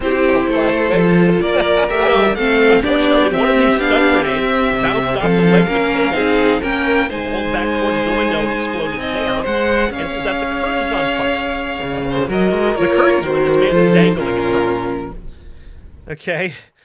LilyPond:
<<
  \new Staff \with { instrumentName = "violin" } { \time 4/4 \tempo 4 = 127 c''2. d''4 | e''4 f''4 d''4 e''4 | f''4 e''2 f''4~ | f''2 g''4 gis''4~ |
gis''1 | fis''4 f''2.~ | f''2 dis''4 cis''4 | c''2 ais'2 | }
  \new Staff \with { instrumentName = "violin" } { \time 4/4 g'4 a'2 ais'4~ | ais'4 a'4 g'2~ | g'2. a'4 | ais'4 gis'4 ais'4 c''4~ |
c''2. dis''4 | c''4 cis''2.~ | cis''4. c''8 ais'2~ | ais'4 a'4 f'2 | }
  \new Staff \with { instrumentName = "viola" } { \time 4/4 e'2 f'2 | g'4 c'4 d'4 c'4 | d'4 c'2. | cis'4 dis'4 cis'4 dis'4~ |
dis'1 | gis'1~ | gis'2 fis'4 f'4 | fis'4 f'8 dis'8 cis'2 | }
  \new Staff \with { instrumentName = "cello" } { \time 4/4 c'4 a4 f4 ais4 | a8 g8 a4 b4 c'4 | b4 c'4 c4 f4 | ais4 c'4 ais4 gis4~ |
gis2. c'4 | gis4 cis'2.~ | cis'4 cis4 fis8 gis8 ais4 | dis4 f4 ais,2 | }
>>